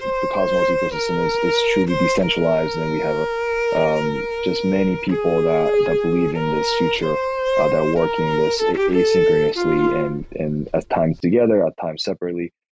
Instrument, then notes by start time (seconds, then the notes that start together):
violin
0.00 C5
0.91 A#4
1.88 C5
2.22 A#4
5.09 G#4
6.34 A#4
7.01 C5
7.95 A#4
8.59 A4
8.76 G4
8.93 A4
9.55 F4